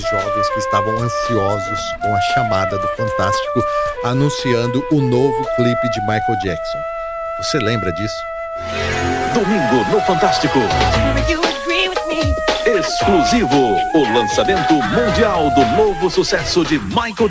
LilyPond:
\new Staff \with { instrumentName = "flute" } { \time 4/4 \tempo 4 = 121 e''8 d''8 c''4 d''4 e''4 | f''4 e''8 d''8 c''4 d''4 | b'2 a'4 e''4 | fis''4 e''2.~ |
e''2 fis''4 gis''4 | fis''4 gis''8 fis''8 e''8 dis''8 cis''4 | dis''2 f''4 fis''4 | gis''4 fis''4 dis''4 f''4 | }